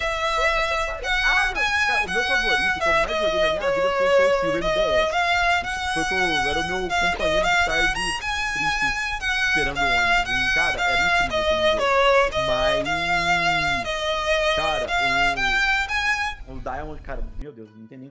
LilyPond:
\new Staff \with { instrumentName = "violin" } { \time 4/4 \tempo 4 = 117 e''2 fis''4 gis''4 | fis''4. e''8 dis''4 cis''4~ | cis''4 dis''4 f''4 fis''4~ | fis''4. f''8 dis''8 f''8 fis''8 ais''8 |
gis''2 fis''4 f''4 | fis''4 f''4 dis''4 cis''4 | dis''4 f''2 dis''4~ | dis''4 f''4 g''4 gis''4 | }